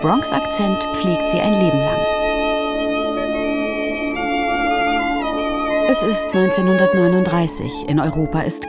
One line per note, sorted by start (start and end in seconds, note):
0.00 4.13 D#5
4.15 5.22 F5
5.22 6.32 D#5
6.33 7.43 C#5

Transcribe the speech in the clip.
Bronx-Akzent pflegt sie ein Leben lang. Es ist 1939, in Europa ist